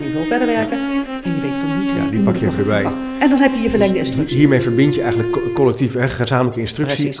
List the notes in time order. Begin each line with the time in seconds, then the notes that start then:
0.00 D#4
0.68 C#4
1.04 C4
1.22 C#4
2.12 C4
4.27 F4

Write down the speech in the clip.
niveau verder werken. Ja. En je weet van die twee, ja, die pak je even bij. En dan heb je je verlengde dus instructie. Hiermee verbind je eigenlijk collectieve, hè, gezamenlijke instructie Precies.